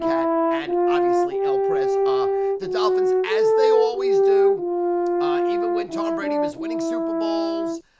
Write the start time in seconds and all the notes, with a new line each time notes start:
0.00 E4
0.66 F4
1.30 G4
2.62 F#4
3.27 A4
3.93 G4
4.57 F4
5.88 E4
6.20 D4
6.55 E4